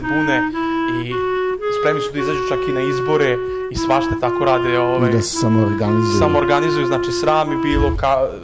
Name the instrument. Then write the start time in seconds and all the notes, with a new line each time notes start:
clarinet
0.01 D#4
0.51 E4
1.08 F#4
1.57 G#4
2.16 F#4
3.73 E4
4.21 F4
5.32 E4
5.83 F4
7.42 E4